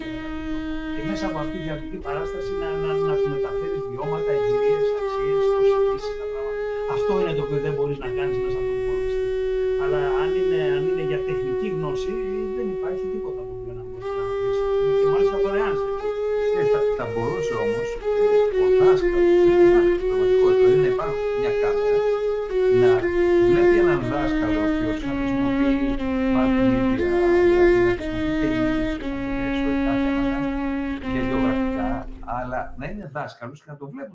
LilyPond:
\new Staff \with { instrumentName = "viola" } { \time 4/4 \tempo 4 = 60 dis'2 g'2 | gis'4 g'4 gis'2 | fis'1~ | fis'2 g'2 |
gis'4 ais'4 gis'8 fis'8 f'4 | fis'4 gis'4. fis'8 f'4 | dis'4 cis'4 c'4 f'4 | dis'4 cis'2 c'4 | }